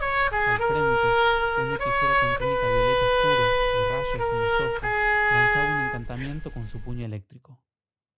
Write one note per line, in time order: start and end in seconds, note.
0.00 0.30 C#5
0.31 0.59 G#4
0.59 1.79 A#4
1.79 2.39 C#5
2.40 4.19 B4
4.19 4.79 A#4
4.82 6.02 G#4